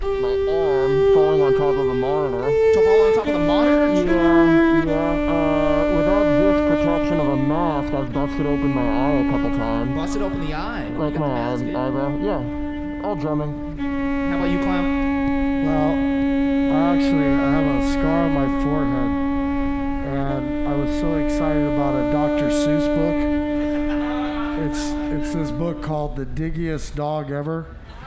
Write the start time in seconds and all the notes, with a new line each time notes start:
0.01 G4
2.42 A4
3.24 D4
4.07 E4
4.86 D4
8.11 C#4
10.54 D4
13.77 C#4
20.27 D4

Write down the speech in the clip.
my arm falling on top of a monitor. To fall on top of the monitor? Yeah, yeah. Uh, without this protection of a mask, I've busted open my eye a couple times. Busted open the eye. like You got the my mask eye, eyebrow. Yeah, all drumming. How about you, clown? Well, I actually I have a scar on my forehead, and I was so excited about a Dr. Seuss book. It's it's this book called The Diggiest Dog Ever,